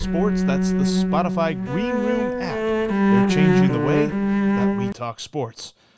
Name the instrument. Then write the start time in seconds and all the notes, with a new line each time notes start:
cello
0.02 F#3
1.66 B3
2.48 A3
2.89 G3
3.28 F#3
3.68 D3
4.11 G3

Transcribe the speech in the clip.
sports. That's the Spotify Green Room app. They're changing the way that we talk sports.